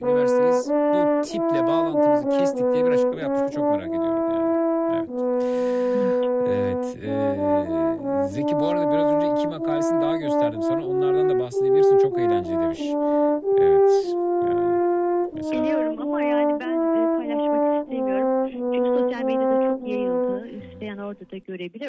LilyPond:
\new Staff \with { instrumentName = "horn" } { \time 4/4 \tempo 4 = 94 b4 d'4 e'4 d'8 cis'8 | b4 cis'8 d'8 e'2 | b2. cis'8 d'8 | e'8 cis'8 d'2 e'4 |
d'8 e'8 fis'4 g'4 f'8 e'8 | d'4 g'4 f'2 | dis'4 d'4 e'4 d'4 | c'4 b4 c'4 b4 | }